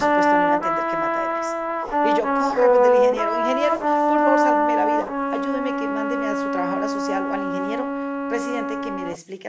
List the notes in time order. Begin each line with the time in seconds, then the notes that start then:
0.00 D4
0.61 E4
1.91 D4
2.22 C#4
2.54 B3
3.16 E4
3.80 D4
5.07 C#4